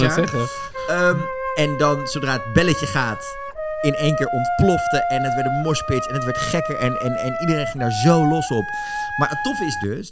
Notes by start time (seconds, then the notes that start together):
0.00 C#5
0.73 C5
2.11 C#5
3.54 D#5
4.24 F5
5.63 D#5
7.03 E5
7.76 F#5
8.46 G#5